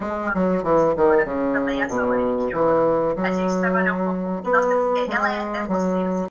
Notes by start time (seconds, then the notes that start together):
0.00 G#3
0.34 F#3
0.63 E3
0.96 D#3
1.25 C#3
1.88 B2
2.52 E3
3.16 F#3
4.43 B3
5.07 G#3
5.68 F#3